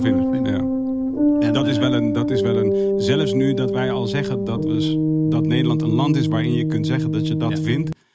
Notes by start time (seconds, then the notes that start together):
0.00 C4
1.16 D4
2.28 G3
4.55 D#3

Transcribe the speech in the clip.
vinden. Ja. En, dat, is eh, wel een, dat is wel een. Zelfs nu dat wij al zeggen dat, we, dat Nederland een land is waarin je kunt zeggen dat je dat Ja. vindt,